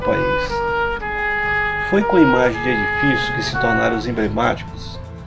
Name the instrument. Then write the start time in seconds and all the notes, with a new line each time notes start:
oboe
0.00 B4
0.49 A#4
1.00 G#4
2.00 A#4
2.53 G#4
3.52 F#4